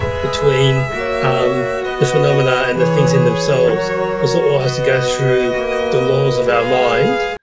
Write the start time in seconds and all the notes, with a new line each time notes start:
0.00 G#3 G#4 B4 E5
0.92 A#3 F#4 C#5
1.83 B3 B4 D#5
2.74 E3 G#4 C#5
3.68 F#3 F#4 A#4
4.60 B3 B4 D#5
5.54 A#3
6.46 G#3 G#4 F5